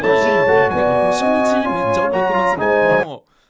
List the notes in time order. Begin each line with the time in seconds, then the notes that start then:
0.00 A3 E4 C#5 A5
0.22 G#3
0.47 A3 F#4
0.70 B3 D5 G#5
1.19 C4 D#5
1.64 C#4 F4 C#5
2.12 F#3 F#4 A#5
2.33 F4
2.58 G#3 D#4 C5 G#5